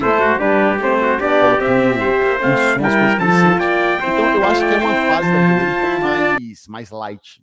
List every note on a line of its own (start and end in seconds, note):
0.00 0.40 A3
0.00 0.39 A3
0.00 0.20 E4
0.00 0.40 C5
0.20 0.38 F#4
0.38 0.79 G3
0.38 0.79 D4
0.38 0.98 G4
0.38 0.80 B4
0.79 1.19 A3
0.79 1.19 C4
0.79 1.21 C5
1.01 1.19 F#4
1.19 1.60 B3
1.19 1.57 D4
1.19 1.99 G4
1.19 1.60 D5
1.57 1.97 C4
1.57 2.21 C4
1.57 2.40 E5
1.98 2.38 G4
1.98 2.79 C5
2.22 2.40 A#3
2.38 2.78 A3
2.38 2.78 C4
2.38 2.82 F5
2.78 3.17 G3
2.78 3.19 E4
2.78 3.20 A#4
2.78 3.19 G5
3.17 3.57 F3
3.17 4.00 F4
3.17 3.59 A4
3.17 3.58 A5
3.58 3.98 A#3
3.58 3.99 D5
3.58 4.38 G5
4.00 4.41 C4
4.00 4.41 E4
4.00 4.60 C5
4.41 4.83 A3
4.41 4.79 F4
4.41 4.60 F5
4.60 4.80 D5
4.60 5.20 G5
4.79 5.20 C4
4.79 5.19 E4
4.79 6.00 C5
5.20 5.60 F3
5.20 6.38 F4
5.20 6.38 A5
5.61 5.81 F4
5.82 6.01 E4
6.01 6.38 D4
6.01 6.38 D5